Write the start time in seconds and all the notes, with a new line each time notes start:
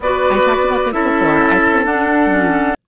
0.00 B3 F#4 B4 D5
0.92 C#4 E4 A4 E5
1.84 D4 F#5
2.30 C#4